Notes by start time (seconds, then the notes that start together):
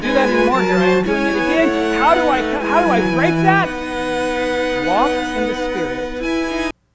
0.00 G#3 D#4 B4 G#5
0.27 F4
0.51 F#3 F#4 A#4 A5
0.77 C5
1.03 C#4 E4 C#5 G#5
1.32 B3
1.58 A3 F#5
2.07 B3 D#4 B4
2.34 A3
2.60 G#3 E4 G#5
2.86 F#3
3.11 E3
3.62 B3 D#4 F#5
6.19 E4 G#5
6.49 D#4